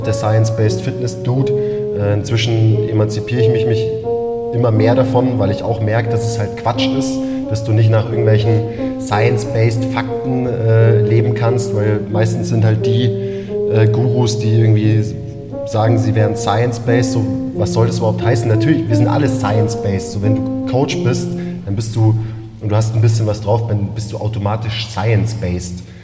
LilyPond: \new Staff \with { instrumentName = "tuba" } { \time 4/4 \tempo 4 = 89 cis'4 fis4 gis4 cis4 | gis4 a4 ais4 c'4 | cis'4 ais4 c'4 cis'4 | gis8 ais8 c'8 gis8 cis'8 c'8 ais4 |
gis4 g4 f4 g4 | gis2 cis4 cis'8 c'8 | ais4 c'4 f4 f'8 e'8 | d'8 c'8 ais4 c'4 f4 | }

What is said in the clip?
der Science-Based Fitness Dude. Äh, inzwischen emanzipiere ich mich, mich immer mehr davon, weil ich auch merke, dass es halt Quatsch ist, dass du nicht nach irgendwelchen Science-Based Fakten äh, leben kannst, weil meistens sind halt die äh, Gurus, die irgendwie sagen, sie wären Science-Based, so was soll das überhaupt heißen? Natürlich, wir sind alle Science-Based. So wenn du Coach bist, dann bist du und du hast ein bisschen was drauf, dann bist du automatisch Science-Based,